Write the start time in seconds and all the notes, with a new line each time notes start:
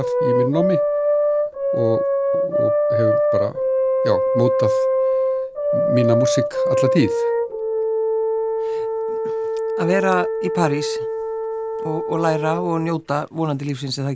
0.00 B4
0.52 D5
1.53 C#5
2.51 D5
3.53 C5
5.55 D5
6.52 C5
6.99 A#4
7.50 A4